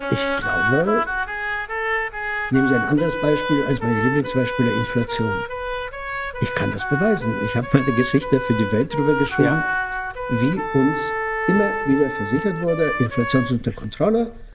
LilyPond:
\new Staff \with { instrumentName = "oboe" } { \time 4/4 \tempo 4 = 142 cis'4 fis'4 e'8 fis'8 gis'4 | a'4 gis'4 fis'4 b'4~ | b'4 a'4 b'2 | ais'4 b'4 cis''4 b'4 |
fis'4 b'4 cis''4. b'8~ | b'4 ais'4 fis'2 | b'4 a'2.~ | a'2 d''4 cis''4 | }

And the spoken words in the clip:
ich glaube, nehmen Sie ein anderes Beispiel als meine Lieblingsbeispiele, Inflation. Ich kann das beweisen. Ich habe mal eine Geschichte für die Welt darüber geschrieben, ja. wie uns immer wieder versichert wurde, Inflation ist unter Kontrolle,